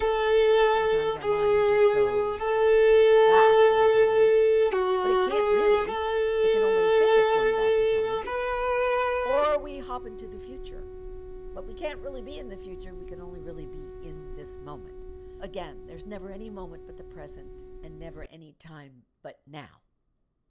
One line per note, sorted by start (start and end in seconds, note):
0.00 1.17 A4
1.21 2.39 G#4
2.39 4.72 A4
4.72 5.30 F#4
5.30 5.88 G#4
5.88 8.23 A4
8.26 9.41 B4
9.41 18.24 F#4